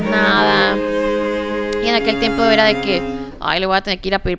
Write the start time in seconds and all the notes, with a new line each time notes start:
0.00 G3 D#4 A#4 C#5
0.35 D#3 G4 C5
0.68 G#3 G#4
1.95 C#3 C#4 F5
2.63 C4